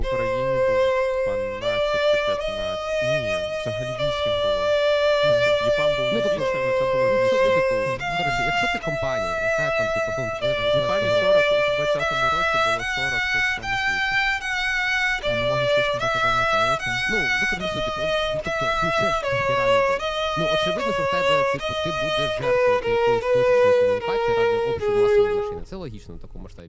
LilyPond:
\new Staff \with { instrumentName = "violin" } { \time 4/4 \tempo 4 = 75 c''2 d''4 dis''4~ | dis''4 d''2. | c''2 f''4 e''4~ | e''4 d''2 e''4 |
fis''4 g''4 fis''4 d''4 | e''4 fis''4 dis''4 e''4 | cis''4 dis''4 cis''4 dis''4 | b'8 ais'8 b'4 ais'4 gis'4 | }